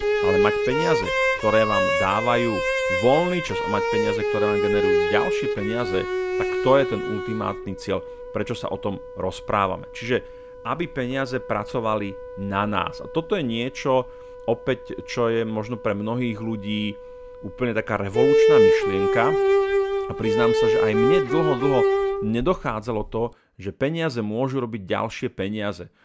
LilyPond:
\new Staff \with { instrumentName = "violin" } { \time 4/4 \tempo 4 = 86 gis'4 ais'8 c''8 cis''4 c''4~ | c''4 ais'4 gis'2 | fis'2. b'4~ | b'1~ |
b'1~ | b'1~ | b'2 a'4 g'4~ | g'4 a'4 g'8 fis'8 g'4 | }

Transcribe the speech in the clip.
Ale mať peniaze, ktoré vám dávajú voľný čas a mať peniaze, ktoré vám generujú ďalšie peniaze, tak to je ten ultimátny cieľ, prečo sa o tom rozprávame. Čiže aby peniaze pracovali na nás. A toto je niečo, opäť, čo je možno pre mnohých ľudí úplne taká revolučná myšlienka. A priznám sa, že aj mne dlho, dlho nedochádzalo to, že peniaze môžu robiť ďalšie peniaze.